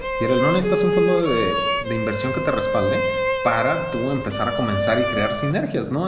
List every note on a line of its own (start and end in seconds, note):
0.00 0.61 C5
0.62 1.23 G#4
1.24 1.84 C#5
1.84 4.29 C5
4.31 5.53 D5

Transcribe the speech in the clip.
Y era el no necesitas un fondo de, de, inversión que te respalde para tú empezar a comenzar y crear sinergias, ¿no?